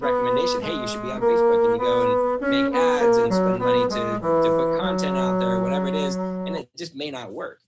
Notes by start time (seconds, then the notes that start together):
0.01 B3
0.61 G#3
1.19 A#3
1.78 B3
2.40 C#4
2.71 B3
2.98 A#3
3.29 F#3
3.58 B3
3.90 G#3
4.21 E3
4.81 F#3